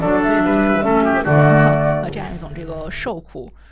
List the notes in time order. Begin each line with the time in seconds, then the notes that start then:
0.00 F#3 D4 A4 D5
0.22 E5
0.44 G3 B4
0.81 A3 C#4 A4
1.04 G4
1.24 D3 A3 F#4 D5